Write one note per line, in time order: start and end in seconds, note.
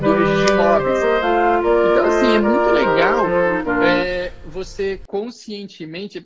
0.00 0.81 G3
0.00 1.21 G4
0.00 0.78 B4
0.00 0.82 D5
0.78 1.01 C4
0.78 1.58 C5
0.85 1.22 D#5
1.01 1.21 A#3
1.21 1.62 A3
1.21 2.82 F4
1.21 1.62 F5
1.62 2.01 A#3
1.62 2.02 A#4
1.62 2.00 D5
2.00 2.41 A3
2.00 2.42 C5
2.00 2.40 D#5
2.41 2.82 A#3
2.41 3.22 A#4
2.41 2.81 D5
2.81 3.22 D#3
2.81 3.23 G4
2.81 3.62 C5
3.22 3.63 F3
3.22 3.43 F4
3.22 3.62 A4
3.45 3.64 D#4
3.63 4.03 A#2
3.63 4.04 D4
3.63 4.06 F4
3.63 4.04 A#4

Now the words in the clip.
do registro de imóveis. Então, assim, é muito legal é, você conscientemente.